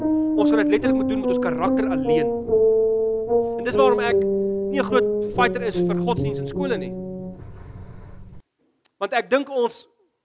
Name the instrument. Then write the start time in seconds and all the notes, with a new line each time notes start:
tuba
0.00 D#4
0.36 D4
0.82 C4
1.21 B3
1.64 C4
2.04 A#3
2.47 A3
3.27 A#3
3.71 G#3
4.08 G3
4.88 G#3
5.35 F#3
5.73 F3
6.16 C#3
6.54 F#3